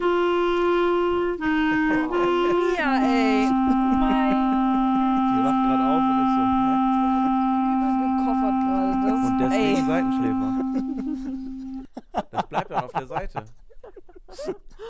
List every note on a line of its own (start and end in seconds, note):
0.00 1.38 F4
1.38 2.08 D#4
2.08 2.78 F4
2.80 11.85 C4